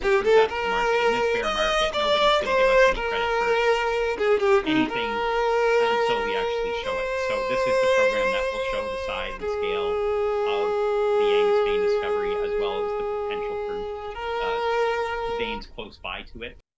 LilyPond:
\new Staff \with { instrumentName = "violin" } { \time 4/4 \tempo 4 = 123 g'8 a'8 ais'2 dis''4 | d''4 c''4 ais'2~ | ais'8 gis'8 g'8 dis'8 ais'2~ | ais'2 c''2~ |
c''2.~ c''16 gis'8.~ | gis'1~ | gis'1~ | gis'4 ais'2. | }